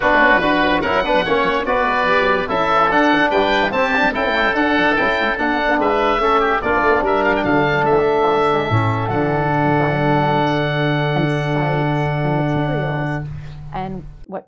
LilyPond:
<<
  \new Staff \with { instrumentName = "oboe" } { \time 4/4 \tempo 4 = 145 b'2 fis''2 | d''2 e''4 fis''4 | g''4 a''4 g''4 fis''4 | g''4 fis''4 e''2 |
d''4 e''8 f''16 g''16 f''4 e''4~ | e''2 fis''2~ | fis''1~ | fis''1 | }
  \new Staff \with { instrumentName = "oboe" } { \time 4/4 fis'4 b'4 ais'8 b'8 cis''4 | b'2 a'2 | b'4 g'4 a'2~ | a'2 b'4 a'8 g'8 |
f'4 ais'4 a'2~ | a'1~ | a'1~ | a'1 | }
  \new Staff \with { instrumentName = "trombone" } { \time 4/4 d'4 fis'4 e'8 d'8 cis'4 | fis'4 g'4 e'4 d'4~ | d'4 c'8 d'8 e'4 d'4 | e'4 d'2 cis'4 |
d'1~ | d'4 cis'4 d'2~ | d'1~ | d'1 | }
  \new Staff \with { instrumentName = "tuba" } { \time 4/4 b8 cis'8 d'4 cis'8 b8 ais4 | b2 cis'4 d'4 | g4 c'4 cis'4 d'4 | cis'4 d'4 gis4 a4 |
ais8 a8 g4 d4 a4~ | a4 a,4 d2~ | d1~ | d1 | }
>>